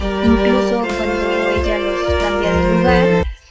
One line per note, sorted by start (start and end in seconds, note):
0.00 0.80 G3
0.00 0.80 G4
0.00 0.81 A#4
0.00 0.81 D5
0.81 1.62 A3
0.81 3.04 F4
0.81 2.03 C5
0.81 1.63 F5
1.62 2.43 A#3
1.62 2.42 D5
2.03 2.84 A#4
2.42 3.23 F3
2.42 3.23 C5
2.84 3.23 A4
3.04 3.23 D#4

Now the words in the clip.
incluso cuando ella los cambia de lugar,